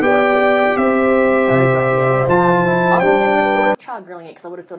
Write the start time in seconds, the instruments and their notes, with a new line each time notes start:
0.00 tuba B3, trombone G4, horn D5, trumpet G5
0.76 tuba C4, horn C5, trumpet E5
1.50 tuba C3
2.27 tuba F3, trombone F4, trumpet A5
2.65 trombone E4
2.99 tuba G3, trombone D4, trumpet G5
3.42 horn B4